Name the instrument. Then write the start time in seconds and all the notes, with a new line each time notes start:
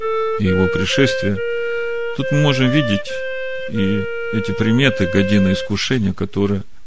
clarinet
0.00 A4
0.43 A#4
0.89 C5
1.34 A#4
2.19 C5
2.60 D5
3.06 C5
3.73 A#4
4.82 C5